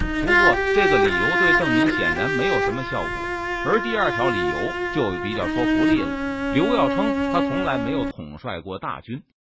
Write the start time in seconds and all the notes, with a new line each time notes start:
0.00 D#4
0.27 F4
0.53 G4
1.08 F4
1.61 D#4
1.90 F4
2.16 G4
2.70 F4
5.43 D#4
5.96 C#4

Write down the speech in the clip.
不过，这个理由对邓明显然没有什么效果，而第二条理由就比较说服力了。刘耀称他从来没有统帅过大军，